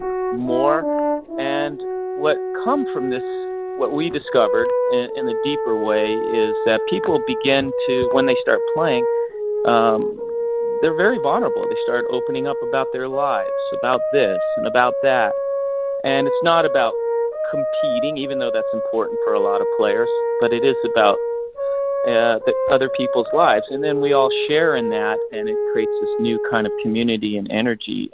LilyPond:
\new Staff \with { instrumentName = "horn" } { \time 4/4 \tempo 4 = 71 fis'8 e'8 d'8 e'8 fis'2~ | fis'4 b'4 a'2~ | a'4 b'4 ais'4 gis'4 | ais'2.~ ais'8 cis''8~ |
cis''8 dis''4 cis''4. b'8 cis''8 | ais'8 dis''4 cis''4 ais'4.~ | ais'4. cis''4 c''8 cis''8 dis''8 | gis'4 ais'4 gis'2 | }